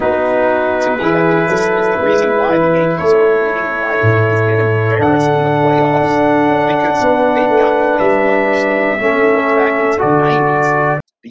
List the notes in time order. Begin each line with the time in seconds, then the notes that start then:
0.00 B3 D#4 F#4 B4
0.97 E3 E4 G#4
1.48 F#3 A4
1.98 G#3 B4
2.49 E3
2.98 A3 A4 C#5
4.02 A2
4.98 D3 D4 F#5
6.00 D4
6.48 C#4
7.00 B3 B4
7.48 A3
7.99 G3 E5
8.99 A3 C#4 A4
9.97 D3 F#4 D5